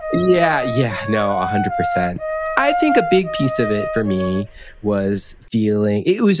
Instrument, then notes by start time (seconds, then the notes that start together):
flute
0.00 D#5
0.88 C#5
1.28 F#5
1.69 F5
2.18 D#5
2.56 F5
3.23 D#5
4.04 C#5